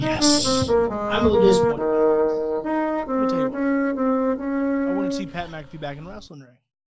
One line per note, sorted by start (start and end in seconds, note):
0.00 0.19 D#4
0.19 0.40 D4
0.43 0.65 C4
0.67 0.88 A#3
0.88 1.31 G#3
1.31 1.75 A#3
1.76 2.63 D#3
2.63 3.06 D#4
3.06 3.50 C4
3.51 3.95 C#4
3.95 4.37 C4
4.37 5.24 C#4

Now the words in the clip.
Yes. I'm a little disappointed by this. Let me tell you why. I wanted to see Pat McAfee back in the wrestling ring.